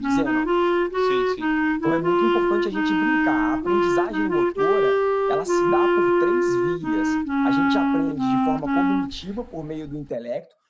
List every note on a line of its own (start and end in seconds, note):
0.00 0.23 C#4
0.23 0.44 D#4
0.44 0.90 F4
0.90 1.36 F#4
1.37 1.79 D#4
1.79 2.01 E4
2.01 2.69 F4
2.71 3.62 D#4
3.62 4.07 F4
4.09 4.28 D#4
4.28 4.51 F4
4.55 5.45 G4
5.45 6.80 F4
6.80 7.24 D#4
7.24 8.14 C#4
8.14 8.60 C4
8.62 9.07 C#4